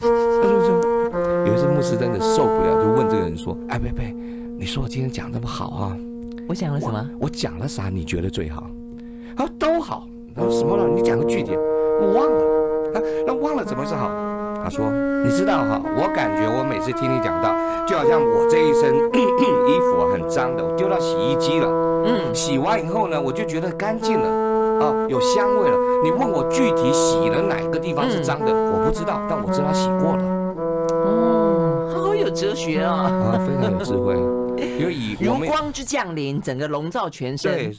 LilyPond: \new Staff \with { instrumentName = "bassoon" } { \time 4/4 \tempo 4 = 55 ais4 f4 a4 ais4~ | ais1~ | ais4. ais,4 dis4.~ | dis8 gis4 cis'4 dis'4 e'8~ |
e'8 ais4 b4 e4.~ | e2 a4 b4 | e2 a8 gis8 fis4 | e2 fis4 b,4 | }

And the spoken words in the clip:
他说：“这有一次牧师真的受不了，就问这个人说：‘哎，贝贝，你说我今天讲那么好啊？我讲了什么？我讲了啥？你觉得最好？’他说：‘都好。’然后：‘什么了？你讲个具体。’我忘了啊，那忘了怎么是好？他说：“你知道哈，我感觉我每次听你讲到，就好像我这一身衣服啊很脏的，我丢到洗衣机了，嗯，洗完以后呢，我就觉得干净了，哦，有香味了。你问我具体洗了哪个地方是脏的，我不知道，但我知道洗过了。哦， 好有哲学啊！啊，非常有智慧。”因为以 如光之降临，整个笼罩全身。